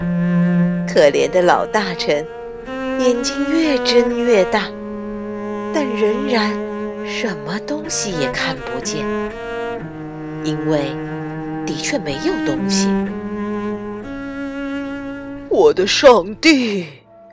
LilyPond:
\new Staff \with { instrumentName = "cello" } { \time 4/4 \tempo 4 = 124 f2 ais2~ | ais4. c'4 cis'4 b8~ | b8 ais4 gis2~ gis8~ | gis1~ |
gis16 ais8 b8 c'8 ais8 gis4 ais8.~ | ais16 dis2.~ dis8.~ | dis4 dis'4 g4 gis4~ | gis4 cis'2. | }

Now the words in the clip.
可怜的老大臣，眼睛越睁越大，但仍然什么东西也看不见。因为的确没有东西。我的上帝！